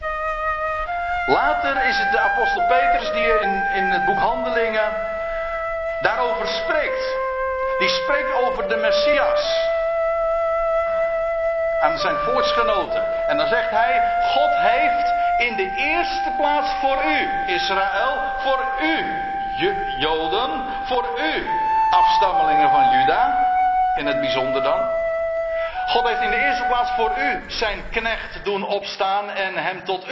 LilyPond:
\new Staff \with { instrumentName = "flute" } { \time 4/4 \tempo 4 = 70 dis''4 f''4 g''4 f''8 dis''8 | g''4 e''2. | c''2 d''4 e''4~ | e''2 d''4 e''4 |
f''2 g''2~ | g''1~ | g''4 a''4 g''4 fis''4 | e''2 fis''2 | }